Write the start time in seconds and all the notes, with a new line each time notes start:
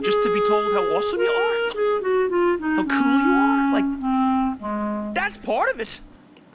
0.00 G#4
1.15 A#4
1.74 G#4
2.01 F#4
2.29 F4
2.58 D#4
2.85 C#4
3.98 C4
4.58 G#3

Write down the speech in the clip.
Just to be told how awesome you are? How cool you are? Like, That's part of it.